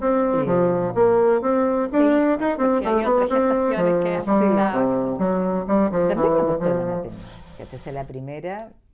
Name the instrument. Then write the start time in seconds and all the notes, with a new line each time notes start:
bassoon
0.00 C4
0.45 F3
0.94 A#3
1.41 C4
1.92 D4
2.39 D#4
2.57 C4
2.84 A3
3.04 B3
3.29 C4
3.76 F3
4.26 G3
4.71 C3
5.18 F#3
5.67 G3
5.91 F3
6.15 E3
6.59 F3